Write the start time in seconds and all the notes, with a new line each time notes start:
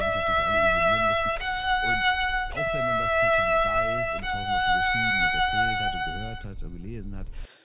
0.00 E5
1.40 F#5
2.56 E5
4.21 F#5